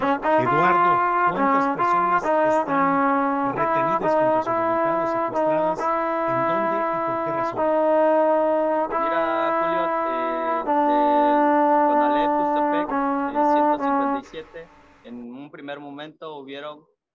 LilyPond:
\new Staff \with { instrumentName = "trombone" } { \time 4/4 \tempo 4 = 135 cis'8 dis'8 f'2 cis'4 | f'4 dis'4 cis'2 | e'4 dis'4 e'2 | dis'4 e'2.~ |
e'4 dis'2. | e'1 | d'1~ | d'4 cis'4 d'4 cis'4 | }